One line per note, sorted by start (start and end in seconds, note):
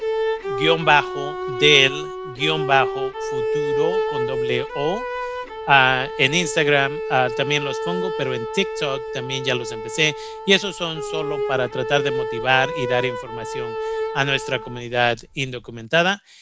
0.00 0.39 A4
0.43 0.80 G4
0.80 2.36 F#4
2.39 3.13 G4
3.13 4.69 A4
4.69 5.47 B4
5.49 10.93 A4
10.93 11.70 G#4
11.70 12.47 A4
12.47 13.24 B4
13.24 14.80 A4